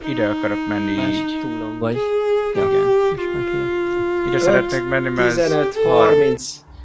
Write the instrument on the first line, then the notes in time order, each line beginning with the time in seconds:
violin
0.02 D#4
1.93 G#4
2.55 G4
3.17 F4
5.44 G4
5.75 A4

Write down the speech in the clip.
Ide akarok menni Más így. túlon vagy. Ja, Igen. most már király. Ide Öt, szeretnék menni, mert ez 15, 30.